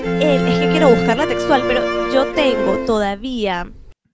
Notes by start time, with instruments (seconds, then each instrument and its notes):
0.00 cello F3, viola C4, violin A4 F5
1.15 cello A#2, viola A#3, violin F4 D5
1.77 cello A#3
2.32 cello A3, viola C4, violin C5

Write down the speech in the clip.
él, es que quiero buscarla textual, pero yo tengo todavía